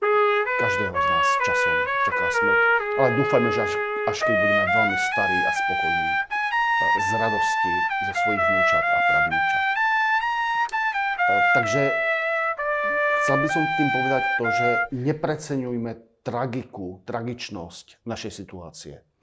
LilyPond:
\new Staff \with { instrumentName = "trumpet" } { \time 4/4 \tempo 4 = 129 gis'4 b'4 cis''4 b'4 | cis''8 b'8 ais'4 gis'2~ | gis'4 dis''4 f''8 fis''8 gis''4 | g''4. gis''8 ais''4 a''4~ |
a''4 g''8 f''8 e''4 f''4 | g''4 a''4 ais''4 a''8 g''8 | f''4 e''2 d''4~ | d''4 g''2 f''4 | }